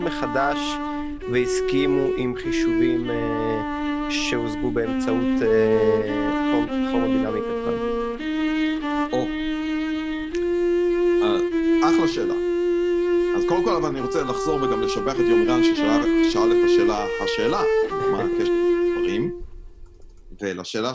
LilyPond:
\new Staff \with { instrumentName = "viola" } { \time 4/4 \tempo 4 = 99 d'2 fis'2 | e'4 d'2. | c'4 a4 d'4 c'4 | ais4. dis'4 d'8 dis'4~ |
dis'4 f'2 e'4 | f'2. g'4~ | g'4 f'8 e'8 d'8 e'8 f'4 | ais'4 a'8 g'8 f'2 | }